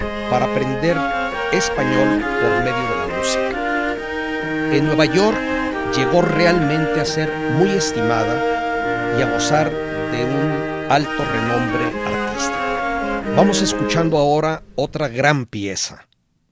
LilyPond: <<
  \new Staff \with { instrumentName = "clarinet" } { \time 4/4 \tempo 4 = 136 dis''2 f''4 g''4 | gis''4 f''2 dis''4 | f''4 g''2. | gis''4 g''4 f''2 |
g''2 f''2~ | f''2 dis''2~ | dis''4 g''2 gis''8 fis''8 | f''2 dis''8 cis''8 c''4 | }
  \new Staff \with { instrumentName = "viola" } { \time 4/4 c''2 cis''2 | c''4 gis'4 cis''4 c''4 | ais'1 | c''4 g'4 c''4 ais'4~ |
ais'1~ | ais'1~ | ais'4 dis''4. cis''8 c''4 | cis''4. c''8 ais'4 gis'4 | }
  \new Staff \with { instrumentName = "cello" } { \time 4/4 gis'2. ais'4 | dis'4 f'4 ais'8 gis'8 g'4 | f'4 dis'2.~ | dis'2. d'4 |
dis'1 | d'2 g'2~ | g'4 ais'4 dis'4 gis'4~ | gis'4 cis'4 dis'2 | }
  \new Staff \with { instrumentName = "cello" } { \time 4/4 gis2 cis'8 c'8 ais4 | gis4 cis'8 c'8 ais4 c'4 | d'4 dis'4 dis4 dis'8 d'8 | c'4 ais4 gis4 ais4 |
dis2 ais2 | ais,2 dis2~ | dis4 dis'8 cis'8 c'8 ais8 gis4 | cis'8 c'8 ais8 gis8 g4 gis4 | }
>>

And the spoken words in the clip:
para aprender español por medio de la música. En Nueva York llegó realmente a ser muy estimada y a gozar de un alto renombre artístico. Vamos escuchando ahora otra gran pieza.